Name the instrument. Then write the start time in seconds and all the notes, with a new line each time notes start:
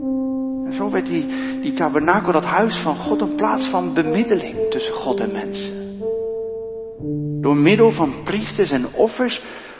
tuba
0.00 C4
2.02 F3
3.03 D4
3.50 C4
4.03 A#3
4.53 A3
5.03 G3
5.99 A3
7.00 D3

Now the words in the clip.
En zo werd die, die tabernakel, dat huis van God, een plaats van bemiddeling tussen God en mensen. Door middel van priesters en offers